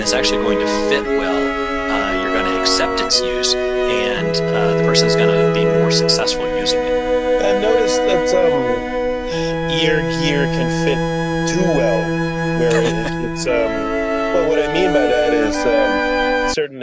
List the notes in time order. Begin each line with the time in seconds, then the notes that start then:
0.00 G#3 D#4 G#4 B4
1.03 C#4 E5
2.07 A#3 F#4
3.09 B3 F#4 B4 D#5
4.15 E3 G#4 E5
6.19 B3 D#4 F#5
9.31 E3 E4 G#5
13.45 C#4 A4 E5
14.48 D4 F#5
15.52 B3 B4 G5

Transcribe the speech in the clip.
it's actually going to fit well. Uh, you're going to accept its use, and the person is going to be more successful using it. Yeah, I've noticed that um, ear gear can fit too well, where it, it's um, well, what I mean by that is um, certain